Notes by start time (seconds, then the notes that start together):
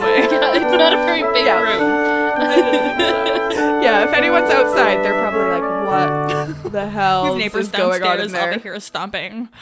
0.00 A3 E4 C5 A5
0.30 G5
0.60 B3 D4 B4
1.16 C#4 E4 A4 E5
1.77 D4 F#5
2.35 B3 B4 G5
2.96 C#4 E4 A4
3.55 D4 F#5
3.82 C#4
4.14 B3 B4
4.44 A3
4.71 G3 E5
5.29 A3 C#4 A4
5.60 D5
5.89 D3 F#4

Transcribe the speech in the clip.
away. Yeah, it's not a very big Yeah. room. I didn't think so. Yeah, if anyone's outside, they're probably like, "What the hell His neighbors is going on in downstairs, all they hear is stomping.